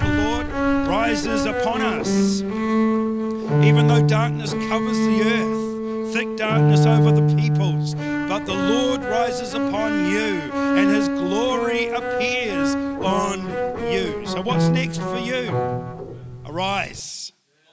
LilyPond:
\new Staff \with { instrumentName = "double bass" } { \time 4/4 \tempo 4 = 120 d'4 cis'4 d'8 cis'8 b8 a8 | g4 a2 d4~ | d4 a2.~ | a4 d2. |
d'4 cis'4 b4 cis'8 d'8~ | d'4 cis'2 ais4 | b4 cis'4 fis4 b8 ais8 | gis8 fis8 e4 fis4 b,4 | }